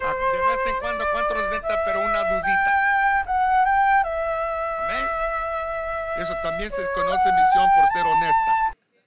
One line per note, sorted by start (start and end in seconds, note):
0.00 0.80 C5
0.80 1.61 D5
1.62 2.42 E5
2.42 3.23 G5
3.25 3.65 F#5
3.65 4.03 G5
4.03 6.67 E5
6.70 7.11 C#5
7.11 7.50 F#5
7.50 7.89 G5
7.89 8.70 A5